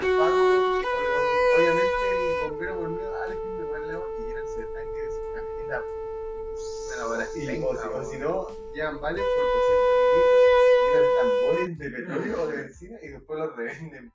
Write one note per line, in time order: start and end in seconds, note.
0.02 0.83 F#4
0.83 2.49 B4
2.49 9.16 A4
9.17 11.67 B4